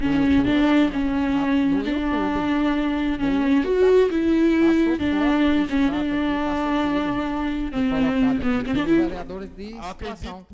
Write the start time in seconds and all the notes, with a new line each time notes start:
0.00 C#4
0.45 D4
0.92 C#4
1.85 D4
3.19 C#4
3.64 F#4
4.10 E4
4.99 D4
5.69 C#4
5.92 D4
7.72 C4
8.42 B3
8.66 C4
8.75 D4
8.86 E4